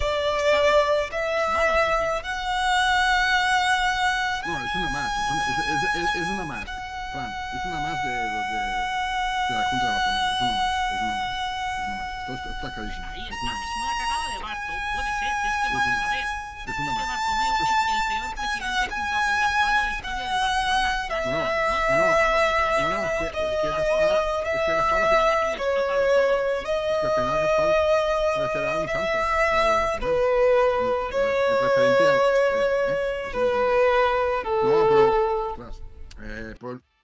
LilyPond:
\new Staff \with { instrumentName = "violin" } { \time 4/4 \tempo 4 = 54 d''4 e''4 fis''2 | gis''2 fis''2~ | fis''1 | ais''4 gis''2 a''4~ |
a''8 gis''16 fis''16 gis''4 fis''4 e''4~ | e''4 dis''4 e''4 cis''4 | dis''2 e''4 b'4 | cis''2 b'4 a'4 | }